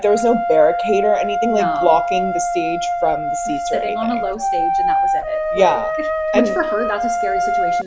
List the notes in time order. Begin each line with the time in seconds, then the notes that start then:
0.00 F5
4.37 G5
5.22 D#5
6.95 F5